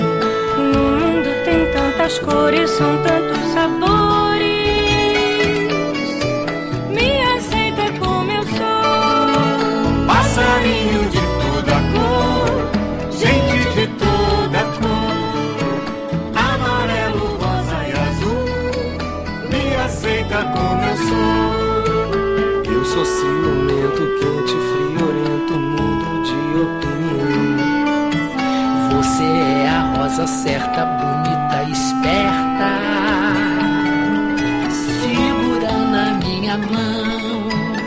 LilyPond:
\new Staff \with { instrumentName = "clarinet" } { \time 4/4 \tempo 4 = 53 a'4 b'4 a'4 e'4 | d'1 | cis'4 d'2.~ | d'1~ |
d'2 b8 e'8 a'8 g'8 | fis'4 g'8 fis'8 e'2 | d'4 c'2 b4 | c'4 d'2 e'8 c'8 | }